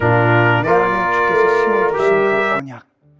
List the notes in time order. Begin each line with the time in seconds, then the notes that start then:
0.00 A#2 D4 F4 A#4
0.63 A#3 F4 A#4 D5
1.31 A3
1.93 G3 G4 E5